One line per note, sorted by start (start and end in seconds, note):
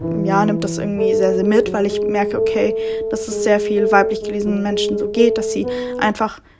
0.00 0.90 E3
0.97 1.40 A3
1.40 1.64 G#3
1.65 1.87 F#3
1.87 2.34 G#3
2.34 3.28 A3
3.29 3.75 G#3
3.75 4.21 A3
4.21 4.44 G#3
4.45 4.67 F#3
4.67 5.13 G#3
5.13 5.60 A3
5.62 6.09 B3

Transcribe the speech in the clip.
ja, nimmt das irgendwie sehr, sehr mit, weil ich merke, okay, dass es sehr viel weiblich gelesenen Menschen so geht, dass sie einfach